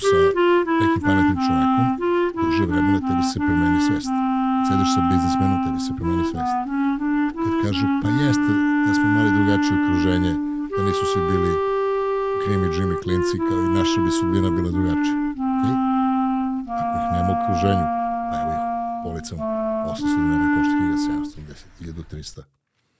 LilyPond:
\new Staff \with { instrumentName = "clarinet" } { \time 4/4 \tempo 4 = 90 g'8 f'8 e'8 d'8 c'4 f'8 e'8 | d'8 c'8 d'4 c'2~ | c'4 e'8 b8 cis'8 d'8 e'8 cis'8 | d'1 |
g'2.~ g'8 f'8 | e'2 d'4 c'4~ | c'4 ais2.~ | ais4 a4 d'2 | }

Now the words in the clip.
sa nekim pametnim čovekom, duže vremena tebi se promeni svest. Kad sediš sa biznismenom, tebi se promeni svest. Kad kažu, pa jeste da smo imali drugačije okruženje, da nisu svi bili krimi, džimi, klinci, kao i naša bi sudbina bila drugačija. Ok? Ako ih nema u okruženju, pa evo ih u policama. 800 dinara košta knjiga, 710, 1300.